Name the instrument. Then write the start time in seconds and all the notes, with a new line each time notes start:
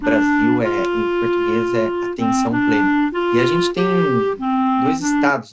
clarinet
0.01 D4
0.62 F4
2.18 C4
2.50 D4
3.12 F4
3.74 G4
4.38 C4
5.00 D4